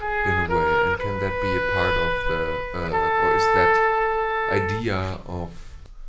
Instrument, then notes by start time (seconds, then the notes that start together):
oboe
0.00 G#4
0.48 A#4
0.98 B4
2.91 A4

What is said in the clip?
in a way, and can that be a part of the uh, or is that idea of